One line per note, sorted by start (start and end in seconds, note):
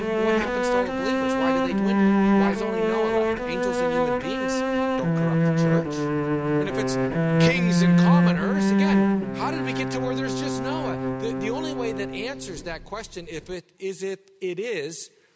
0.00 0.42 A3
0.44 0.86 B3
0.86 1.70 C4
1.70 2.53 G3
2.53 3.37 A3
3.37 4.20 B3
4.21 5.02 C4
5.02 5.84 E3
5.84 6.67 D3
6.69 7.10 C3
7.13 7.53 E3
7.53 8.37 F3
8.37 9.21 G3
9.21 12.54 C3